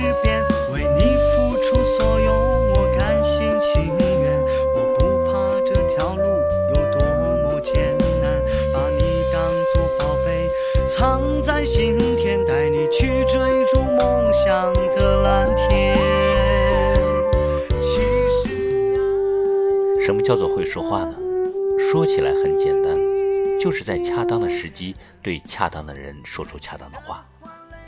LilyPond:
\new Staff \with { instrumentName = "horn" } { \time 4/4 \tempo 4 = 78 cis''4 d''4 c''2 | d''4 c''2. | d''2 c''2~ | c''2. ais'4~ |
ais'4 c''4 d''4 c''4~ | c''2. b'4 | g'2. e'8 fis'8 | g'2. f'4 | }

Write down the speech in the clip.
边，为你付出所有，我甘心情愿。我不怕这条路有多么艰，当作宝贝藏在心田，带你去追逐梦想的蓝天。其实爱什么叫做会说话呢？说起来很简单，就是在恰当的时机对恰当的人说出恰当的话。